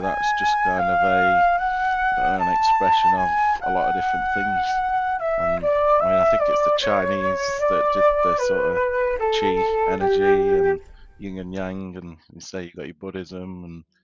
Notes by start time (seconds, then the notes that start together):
0.00 G#5
0.78 F5
1.58 F#5
2.38 A5
3.17 G#5
3.60 F#5
5.19 E5
5.62 D5
6.00 E5
6.39 D5
6.81 C#5
7.60 D5
8.38 B4
9.19 A4
9.99 G4